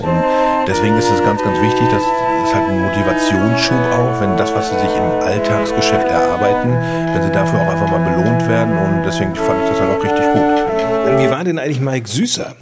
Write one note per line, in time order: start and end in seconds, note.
0.00 0.69 C4
0.00 0.67 D#4
0.00 0.68 C5
0.00 0.67 A5
0.68 1.35 D4
0.68 1.35 F4
0.68 1.34 A#4
0.68 1.36 A#5
1.34 2.02 D#4
1.34 2.01 F#4
1.34 3.34 B4
1.34 2.68 A5
2.01 4.67 E4
2.01 3.01 E4
2.68 4.01 G#5
3.01 3.34 D#4
3.35 3.68 C#4
3.35 4.67 C#5
3.68 4.00 B3
4.00 5.33 A3
4.00 5.35 F#5
4.67 5.33 D#4
4.67 9.34 B4
5.33 5.67 G#3
5.33 6.33 E4
5.33 5.68 E5
5.67 6.01 A3
5.67 6.65 F#5
6.02 6.69 B3
6.35 6.67 D#4
6.65 9.36 E3
6.65 9.99 E4
6.65 9.32 G#5
9.32 10.00 C#4
9.32 11.01 A4
9.32 9.98 E5
9.99 10.66 D4
9.99 10.67 F#5
10.67 11.33 A3
10.67 11.33 C#4
10.67 11.33 E5
11.01 11.33 G4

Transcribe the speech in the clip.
Und deswegen ist es ganz, ganz wichtig, dass es halt ein Motivationsschub auch, wenn das, was sie sich im Alltagsgeschäft erarbeiten, wenn sie dafür auch einfach mal belohnt werden. Und deswegen fand ich das halt auch richtig gut. Jan, wie war denn eigentlich Mike Süßer?